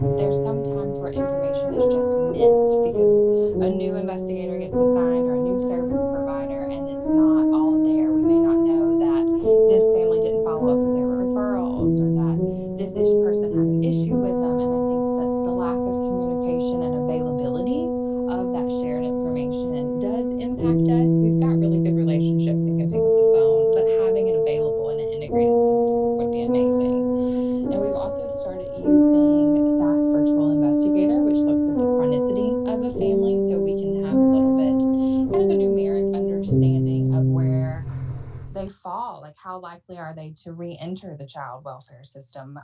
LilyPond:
\new Staff \with { instrumentName = "tuba" } { \time 4/4 \tempo 4 = 51 cis4 cis'8 b8 ais8 gis8 fis4 | b4 cis'4 dis'4 e'4 | a4 b4 e8 fis8 gis8 e8 | b1~ |
b4. e2 a8~ | a4. ais4 b4 cis'8~ | cis'8 d'2~ d'8 b4 | g4 c'4 g4 c4 | }